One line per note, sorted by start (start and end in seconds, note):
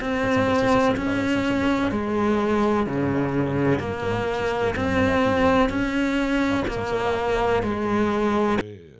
0.00 0.95 C4
0.96 1.91 C#4
1.91 2.86 G#3
2.86 3.79 C#3
3.79 4.74 A#3
4.75 5.69 C4
5.69 6.64 C#4
6.68 7.63 A#3
7.63 8.58 G#3